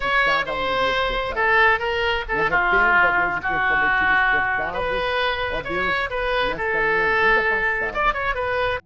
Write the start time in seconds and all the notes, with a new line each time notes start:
0.00 C#5
0.45 C5
1.35 A4
1.79 A#4
2.28 A4
2.50 F4
3.42 F#4
4.73 B4
5.64 C#5
6.10 B4
6.57 A4
7.94 D5
8.13 C#5
8.34 B4